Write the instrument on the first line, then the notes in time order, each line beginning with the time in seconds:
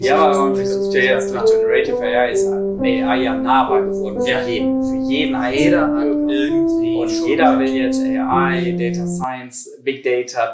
tuba
0.00 G3
1.38 A3
1.87 B3
2.31 G3
2.78 C4
3.68 G3
4.15 B3
4.58 C4
5.55 D4
6.48 E4
7.38 C4
8.31 F3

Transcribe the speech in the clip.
Ja, aber man versucht ja jetzt durch. Generative AI ist AI ja nahbar geworden für Ja. jeden, für jeden einzelnen Bürger. irgendwie Und jeder will jetzt AI, Data Science, Big Data.